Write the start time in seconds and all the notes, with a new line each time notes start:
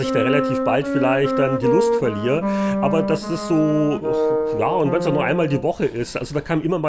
0.00 C4
0.80 C#4
1.23 C4
1.61 A#3
2.00 G#3
2.39 G3
3.20 G#3
4.00 D#3
4.82 F3